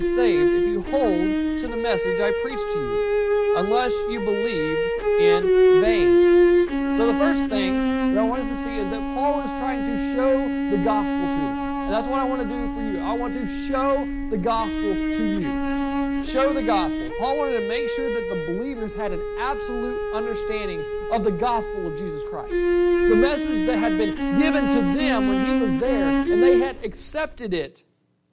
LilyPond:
\new Staff \with { instrumentName = "viola" } { \time 4/4 \tempo 4 = 72 f'4 dis'4 ais'4 gis'4~ | gis'4 ais'4 gis'8 fis'8 f'4 | cis'4 c'4 cis'2~ | cis'1~ |
cis'4. dis'4 cis'4 dis'8~ | dis'8 ais'2 gis'4.~ | gis'2. f'4 | dis'4 cis'4 c'4 cis'8 f'8 | }